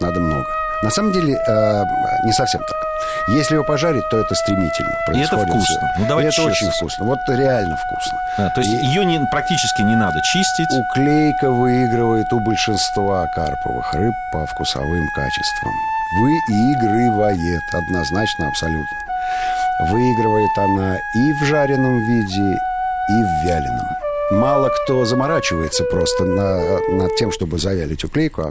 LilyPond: \new Staff \with { instrumentName = "flute" } { \time 4/4 \tempo 4 = 70 dis''4. e''8 fis''4 dis''4~ | dis''4 e''4 fis''4 e''4 | fis''1~ | fis''1~ |
fis''4~ fis''16 gis''4 a''4 fis''8.~ | fis''16 gis''2 fis''4 a''8.~ | a''16 gis''4.~ gis''16 fis''2 | d''4 cis''4 b'4 a'4 | }